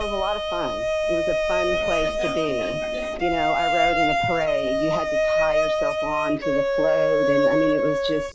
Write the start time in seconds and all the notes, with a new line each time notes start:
0.00 D#5
3.19 F5
4.46 D#5
6.41 C#5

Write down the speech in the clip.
was a lot of fun. It was a fun place to be. You know, I rode in a parade. You had to tie yourself on to the float. And I mean, it was just,